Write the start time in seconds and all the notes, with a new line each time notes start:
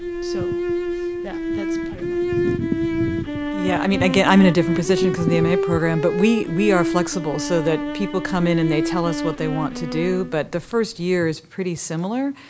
0.00 F4
1.30 E4
1.99 F4
2.59 E4
3.25 D4
3.89 C4
4.23 D4
4.55 E4
4.83 F#4
5.16 G4
5.79 G#4
6.45 E4
7.11 D4
8.39 E4
9.03 D4
9.38 C4
9.71 B3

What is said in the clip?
so that that's part of mine. Yeah, I mean, again, I'm in a different position because of the MA program, but we, we are flexible so that people come in and they tell us what they want to do. But the first year is pretty similar,